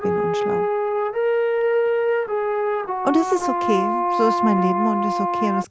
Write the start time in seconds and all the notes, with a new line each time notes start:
0.00 G#4
1.13 A#4
2.27 G#4
2.87 F#4
3.40 F4